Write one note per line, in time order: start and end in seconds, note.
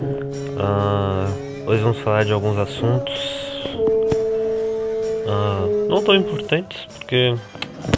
0.00 2.77 C#3
2.80 3.73 C#4
3.73 5.55 A3
5.55 6.47 G#3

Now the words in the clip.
Uh, hoje vamos falar de alguns assuntos uh, não tão importantes, porque